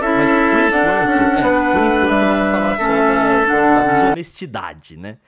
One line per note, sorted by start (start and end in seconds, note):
0.00 0.70 C#4
0.00 0.71 E4
0.00 1.38 A4
0.00 0.70 E5
0.70 1.04 D4
0.70 2.78 D4
0.70 2.08 F#5
1.06 1.40 C#4
1.42 1.73 B3
1.42 2.78 B4
1.73 2.08 A3
2.08 2.77 G3
2.08 3.46 E5
2.78 3.48 A3
2.78 3.45 C#4
2.78 4.14 A4
3.45 3.79 D4
3.45 4.14 F#5
3.51 4.14 D3
3.84 4.14 C#4